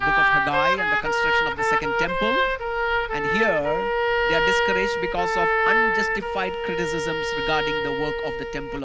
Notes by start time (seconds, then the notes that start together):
0.00 G4
0.52 C5
0.77 G#4
1.03 A#4
1.57 A4
1.81 A#4
2.07 C5
2.59 A#4
3.08 A4
3.63 A#4
5.16 A4
6.21 A#4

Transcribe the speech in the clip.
book of Haggai and the construction of the second temple. And here they are discouraged because of unjustified criticisms regarding the work of the temple